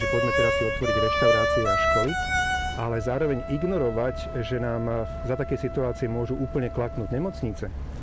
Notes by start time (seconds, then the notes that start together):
0.00 C#5
0.82 D5
1.65 E5
2.08 F#5
2.88 E5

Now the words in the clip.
že poďme teraz si otvoriť reštaurácie a školy, ale zároveň ignorovať, že nám za také situácie môžu úplne klaknúť nemocnice,